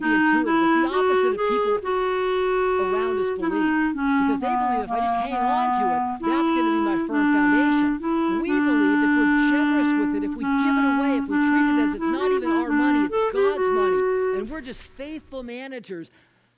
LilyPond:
\new Staff \with { instrumentName = "clarinet" } { \time 4/4 \tempo 4 = 133 dis'4 e'4 fis'4 gis'4 | fis'2.~ fis'8 e'16 dis'16~ | dis'8. cis'4 b4 ais4 b16~ | b4.~ b16 e'2 d'16~ |
d'4.~ d'16 e'4 d'4~ d'16~ | d'2. cis'4~ | cis'4 d'4. e'8 fis'8 e'8 | d'4 a'8 g'8 fis'2 | }